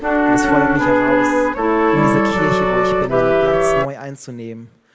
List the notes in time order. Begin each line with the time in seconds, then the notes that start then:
0.00 D4 F#4 A4
0.41 C#4
0.78 B3 G#4 B4
1.54 A3 E4 A4 C#5
1.94 G3
2.30 F#3 F#4 D5
3.08 E3 G4 B4 E5
3.52 C#5